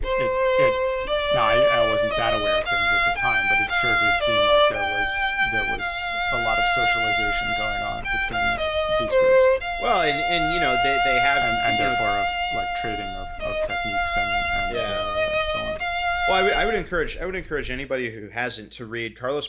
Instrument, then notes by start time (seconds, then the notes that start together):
violin
0.03 C5
1.07 D5
2.11 D#5
2.65 F5
3.15 G5
3.69 F5
4.20 D5
4.73 G5
5.78 F5
8.04 G5
8.32 F5
8.57 D#5
9.10 C5
9.60 F5
13.39 D#5
13.69 F5
14.73 D#5
15.79 F5